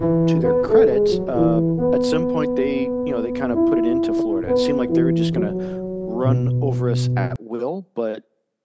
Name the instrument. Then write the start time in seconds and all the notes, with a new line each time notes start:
tuba
0.00 E3
0.44 B3
0.69 A3
0.89 G#3
1.10 F#3
1.35 E3
1.78 B3
3.54 E4
4.47 B3
4.88 E3
5.35 F#3
6.23 B2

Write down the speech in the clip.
to their credit, uh, at some point they, you know, they kind of put it into Florida. It seemed like they were just going to run over us at will, but